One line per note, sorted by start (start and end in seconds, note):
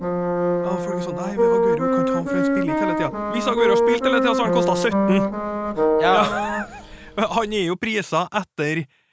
0.00 1.32 F3
1.36 1.77 A#3
1.77 2.22 C4
2.24 2.66 C#4
2.66 3.10 D#4
3.12 3.54 G#3
3.54 3.98 A#3
3.99 4.43 C4
4.43 4.87 F3
4.89 5.30 G3
5.30 5.74 G#3
5.75 6.19 D#3
6.19 6.63 G#3